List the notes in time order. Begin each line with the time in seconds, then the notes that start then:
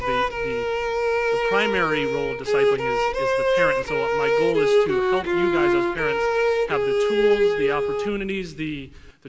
0.00 B4
0.30 A#4
2.45 G#4
2.78 A#4
3.13 C5
3.86 A#4
4.54 G#4
4.89 F#4
5.25 F4
5.97 A#4
6.69 G#4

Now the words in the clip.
the, the the primary role of discipling is, is the parent. And so, my goal is to help you guys as parents have the tools, the opportunities, the, the